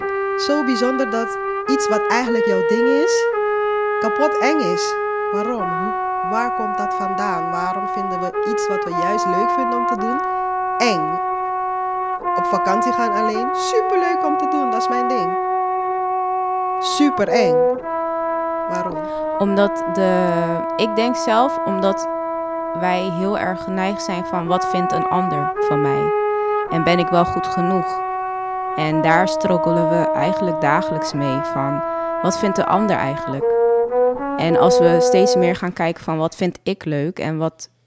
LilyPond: \new Staff \with { instrumentName = "trombone" } { \time 4/4 \tempo 4 = 54 g'4. gis'8 ais'4 gis'4~ | gis'4 fis'2~ fis'8 gis'8 | f'4 fis'2 f'4 | fis'2.~ fis'8 b8 |
e'4 dis'8 e'2~ e'8~ | e'2 fis'4 gis'4 | fis'2 dis'2 | e'2 ais8 b16 cis'16 b4 | }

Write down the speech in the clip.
Zo bijzonder dat iets wat eigenlijk jouw ding is, kapot eng is. Waarom? Hoe, waar komt dat vandaan? Waarom vinden we iets wat we juist leuk vinden om te doen, eng? Op vakantie gaan alleen, superleuk om te doen, dat is mijn ding. Super eng. Waarom? omdat de. Ik denk zelf, omdat wij heel erg geneigd zijn van wat vindt een ander van mij. En ben ik wel goed genoeg? En daar struggelen we eigenlijk dagelijks mee van wat vindt de ander eigenlijk? En als we steeds meer gaan kijken van wat vind ik leuk en wat,